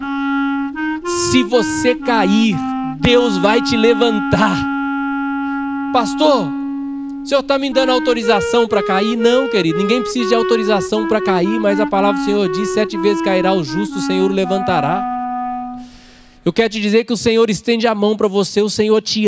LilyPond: \new Staff \with { instrumentName = "clarinet" } { \time 4/4 \tempo 4 = 121 cis'4. dis'8 f'4 dis'4 | cis'4 c'4 cis'2~ | cis'1~ | cis'2.~ cis'8 dis'8~ |
dis'8 ais'4 gis'4 ais'4 gis'8~ | gis'8 fis'4. e'8 fis'8 e'8 d'8 | cis'4 fis'4 e'4. dis'8 | cis'4 b2. | }